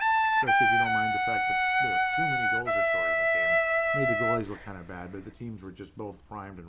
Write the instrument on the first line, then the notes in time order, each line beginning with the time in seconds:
trumpet
0.00 A5
0.47 G5
0.85 F#5
2.66 E5